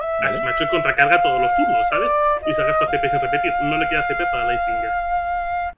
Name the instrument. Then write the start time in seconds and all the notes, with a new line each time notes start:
flute
0.00 E5
0.96 F5
1.90 D5
2.42 D#5
2.87 F5